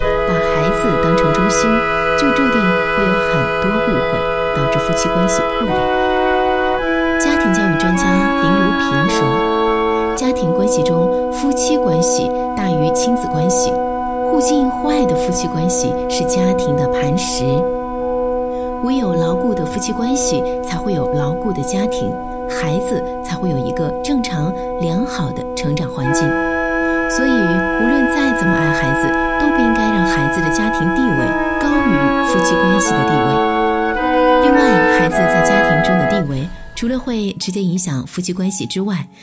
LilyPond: <<
  \new Staff \with { instrumentName = "flute" } { \time 4/4 \tempo 4 = 53 e''1~ | e''4 fis''4 gis''2 | fis''1~ | fis''1~ |
fis''1~ | fis''2. gis''4~ | gis''1~ | gis''4 fis''2 e''4 | }
  \new Staff \with { instrumentName = "oboe" } { \time 4/4 b'1~ | b'2. cis''4~ | cis''4 b'2.~ | b'1~ |
b'1~ | b'1~ | b'1 | cis''2 b'8 a'8 gis'4 | }
  \new Staff \with { instrumentName = "clarinet" } { \time 4/4 gis'1~ | gis'4 fis'4 e'2~ | e'4 dis'2.~ | dis'1~ |
dis'1~ | dis'2. e'4~ | e'1~ | e'2 dis'4 b4 | }
  \new Staff \with { instrumentName = "bassoon" } { \time 4/4 e1 | e'4 dis'4 e'4 cis'4 | a4 b2.~ | b1~ |
b1~ | b2. e'4~ | e'2.~ e'8 dis'8 | cis'8 b8 a4 b4 e4 | }
>>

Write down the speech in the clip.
把孩子当成中心，就注定会有很多误会，导致夫妻关系破裂。家庭教育专家林如萍说：“家庭关系中，夫妻关系大于亲子关系，互敬互爱的夫妻关系是家庭的磐石。唯有牢固的夫妻关系，才会有牢固的家庭。”孩子才会有一个正常良好的成长环境，所以无论再怎么爱孩子，都不应该让孩子的家庭地位高于夫妻关系的地位。另外，孩子在家庭中的地位，除了会直接影响夫妻关系之外，